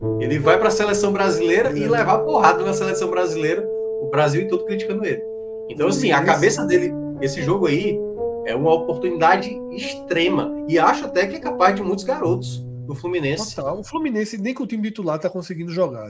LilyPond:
\new Staff \with { instrumentName = "tuba" } { \time 4/4 \tempo 4 = 147 a,4 a4 gis4 a4 | d4 a2.~ | a1~ | a2 d2 |
d'4. cis'8 b8 a8 gis4 | ais4 b2. | cis'4 d'2 cis'4 | b4 fis4 b,2 | }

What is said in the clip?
Ele vai para a seleção brasileira é. e levar porrada na seleção brasileira, o Brasil e todo criticando ele. Então, assim, a cabeça dele, esse jogo aí, é uma oportunidade extrema. E acho até que é capaz de muitos garotos do Fluminense. Total. O Fluminense nem com o time titular está conseguindo jogar.